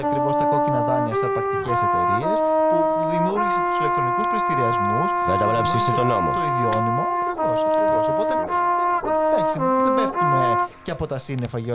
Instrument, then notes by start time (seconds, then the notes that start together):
trombone
0.00 D4
1.11 G4
1.67 F4
2.21 D#4
3.36 F4
7.36 D#4
8.47 F4
9.05 D#4
9.57 C4
10.13 F4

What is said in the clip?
ακριβώς τα κόκκινα δάνεια σε αρπακτικές εταιρείες, που δημιούργησε τους ηλεκτρονικούς πληστηριασμούς. Δεν τα βλάψεις το νόμο. Το ιδιώνυμο. Ακριβώς, ακριβώς. Οπότε εντάξει, δεν πέφτουμε και από τα σύννεφα για